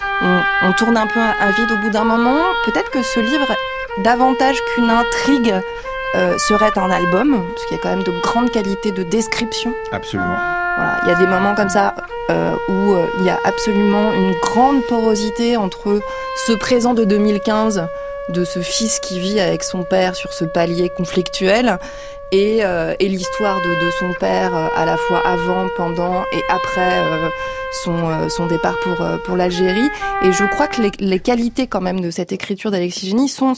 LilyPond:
\new Staff \with { instrumentName = "oboe" } { \time 4/4 \tempo 4 = 62 g'4 gis'4 ais'4 c''4 | ais'2 c''8 d''8 c''8 ais'8~ | ais'4. a'4 f'4.~ | f'8 ais'2.~ ais'8~ |
ais'8 c''4 cis''2~ cis''8~ | cis''1 | c''4 ais'2 c''4~ | c''4 ais'4. gis'8 g'4 | }